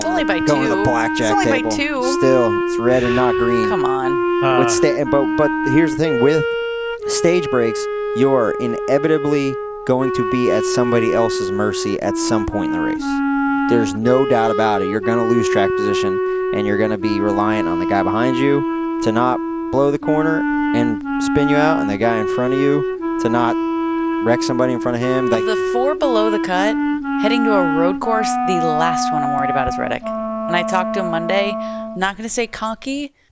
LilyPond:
\new Staff \with { instrumentName = "clarinet" } { \time 4/4 \tempo 4 = 60 dis'2 f'4 fis'4 | f'4 dis'4 ais'4 gis'4~ | gis'2 fis'2 | e'8 dis'8 cis'4 gis'4 fis'4~ |
fis'4 e'2. | d'4 cis'4 fis'4 e'4~ | e'4 fis'4 e'8 d'8 cis'4 | b2 a2 | }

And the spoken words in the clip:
It's only to the, by going to two. the blackjack It's only by table. two. Still, it's red and not green. Come on. Uh, with sta- but but here's the thing with stage breaks, you're inevitably going to be at somebody else's mercy at some point in the race. There's no doubt about it. You're going to lose track position, and you're going to be reliant on the guy behind you to not blow the corner and spin you out, and the guy in front of you to not wreck somebody in front of him. Like the four below the cut, heading to a road course, the last one I'm worried about is Reddick. And I talked to him Monday. I'm not going to say cocky.